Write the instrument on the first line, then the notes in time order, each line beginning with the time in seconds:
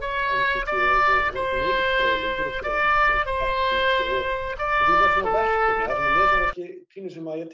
oboe
0.00 C#5
0.66 D5
1.34 C5
2.62 D5
3.25 C5
4.58 D5
5.23 A4
5.89 D5